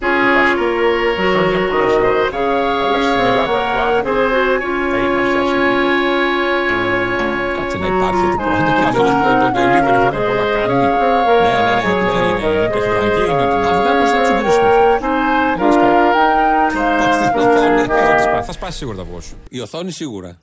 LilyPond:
<<
  \new Staff \with { instrumentName = "flute" } { \time 4/4 \tempo 4 = 104 cis''2. dis''4 | f''2 fis''4 gis''4~ | gis''1~ | gis''4. ais''4 gis''4 fis''8~ |
fis''8 f''4 dis''4 f''4.~ | f''8 gis''4 dis''4. f''4~ | f''4 g''4 gis''4 f''4 | g''4 f''2 dis''4 | }
  \new Staff \with { instrumentName = "oboe" } { \time 4/4 gis'4 ais'2~ ais'8 c''8 | cis''2. c''4 | cis''1~ | cis''2~ cis''8 c''4 ais'8~ |
ais'8 gis'8 ais'8 c''4 cis''4.~ | cis''2 c''4 cis''4~ | cis''2 c''4 ais'4~ | ais'4 c''4 ais'8 gis'8 g'4 | }
  \new Staff \with { instrumentName = "clarinet" } { \time 4/4 f'2 fis'2 | gis'2 ais'4 gis'8 fis'8 | f'1~ | f'4. fis'8 f'8 dis'4 cis'8 |
dis'8 f'8 fis'8 gis'2 ais'8~ | ais'8 gis'4 ais'8 gis'2~ | gis'4 ais'4 dis'4 f'4 | dis'2 d'4 ais4 | }
  \new Staff \with { instrumentName = "bassoon" } { \time 4/4 cis'4 ais4 fis4 dis4 | cis4 cis'8 c'8 ais4 c'4 | cis'1~ | cis'4. fis4 gis4 ais8 |
c'8 cis'4 gis4 cis'8 c'8 ais8 | gis8 fis8 f8 dis8 gis4 cis4 | cis'8 c'8 ais4 c'4 d'4 | dis'4 gis4 ais4 dis4 | }
>>